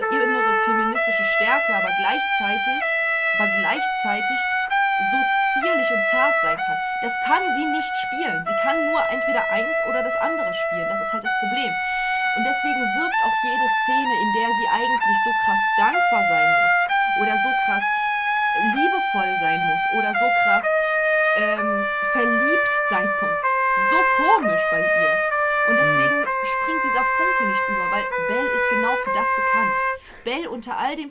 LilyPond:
\new Staff \with { instrumentName = "trumpet" } { \time 4/4 \tempo 4 = 64 a'4 e''4 g''4 e''4 | fis''4 g''4 e''4 fis''4~ | fis''4 e''2. | fis''2 a''4 ais''4 |
a''4 f''4 g''4 gis''4 | g''4. f''8 dis''4 d''4~ | d''4 c''4 dis''4 d''4 | c''2 b'4 c''4 | }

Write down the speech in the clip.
innere feministische Stärke, aber gleichzeitig, aber gleichzeitig so zierlich und zart sein kann. Das kann sie nicht spielen. Sie kann nur entweder eins oder das andere spielen. Das ist halt das Problem. Und deswegen wirkt auch jede Szene, in der sie eigentlich so krass dankbar sein muss oder so krass liebevoll sein muss oder so krass ähm, verliebt sein muss. So komisch bei ihr. Und deswegen springt dieser Funke nicht über, weil Belle ist genau für das bekannt. Belle unter all den